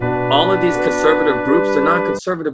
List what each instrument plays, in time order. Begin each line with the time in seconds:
0.00 tuba B2, trombone D4, horn F#4, trumpet B4
0.73 tuba B3
1.46 tuba G3, horn B4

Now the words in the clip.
all of these conservative groups they're not conservative